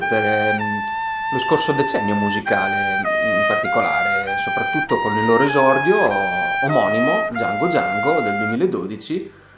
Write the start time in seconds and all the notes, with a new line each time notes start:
0.00 G5
0.58 A5
2.44 G5
3.04 D#5
3.64 F5
4.26 G5
4.88 A#5
5.48 G#5
6.09 G5
6.69 D#5
7.34 F5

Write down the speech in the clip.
per ehm, lo scorso decennio musicale in particolare, soprattutto con il loro esordio omonimo Django Django del 2012,